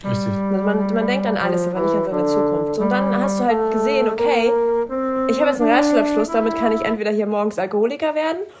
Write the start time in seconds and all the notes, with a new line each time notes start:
0.03 G3
1.40 F3
1.73 E3
2.09 D3
2.78 G3
3.47 A3
4.17 A#3
4.88 C4
5.58 D4
6.27 E4